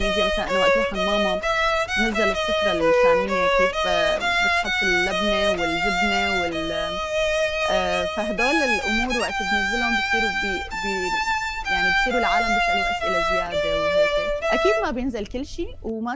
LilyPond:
\new Staff \with { instrumentName = "violin" } { \time 4/4 \tempo 4 = 129 dis''4 cis''4 dis''4 e''4 | fis''8 e''8 dis''4 b'4 cis''4 | dis''4 f''4 fis''4 dis''4 | f''2 dis''2~ |
dis''2 gis''4 g''8 gis''16 ais''16 | g''2. a''4~ | a''4 g''4 f''2 | e''4 d''2 e''4 | }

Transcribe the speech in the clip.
media. مثلا أنا وقت أروح عند ماما نزل السفرة الشامية كيف بتحط اللبنة والجبنة وال آه، فهدول الأمور وقت بنزلهم بصيروا بي بي يعني بصيروا العالم بيسألوا أسئلة زيادة وهيك. أكيد ما بينزل كل شيء وما